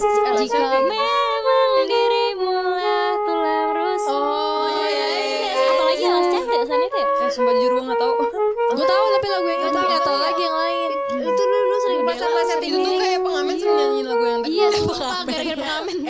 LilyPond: \new Staff \with { instrumentName = "saxophone" } { \time 4/4 \tempo 4 = 128 gis'4 ais'8 c''8 cis''4 c''4 | ais'4 fis'4 gis'2~ | gis'2.~ gis'8. c''16~ | c''8. f'4 ais'8 b'8 cis''4 b'16~ |
b'8. ais'4 gis'8 ais'8 c''4 cis''16~ | cis''1 | b'2 ais'4 fis'4~ | fis'4 gis'4 ais'4 gis'4 | }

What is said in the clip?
sih? Eh, Child Jika kayak gitu. memang dirimu lah tulang rusuk. Oh, iya, iya, Yes, Apalagi Last Child ya, sana itu ya. Eh, sumpah jujur gue gak tau. Gue tahu tapi lagu yang itu tapi nggak tahu tapi lagi yang lain. Itu lu lu sering pleset-plesetin Itu tuh kayak pengamen sering nyanyiin lagu yang tadi. Iya, sumpah gara-gara pengamen.